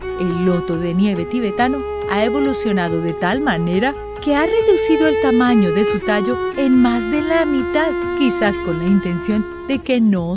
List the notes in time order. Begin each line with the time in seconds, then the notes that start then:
0.01 F#4
1.10 G#4
4.36 A4
5.46 G#4
6.00 F#4
6.54 F4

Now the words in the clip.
el loto de nieve tibetano ha evolucionado de tal manera que ha reducido el tamaño de su tallo en más de la mitad, quizás con la intención de que no